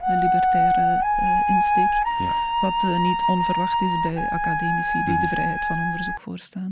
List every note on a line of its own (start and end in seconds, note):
0.00 1.02 F#5
1.02 2.03 G#5
2.03 4.10 A#5
4.15 6.17 G#5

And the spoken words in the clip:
een libertaire insteek. Ja. Wat niet onverwacht is bij academici die Mhm. de vrijheid van onderzoek voorstaan.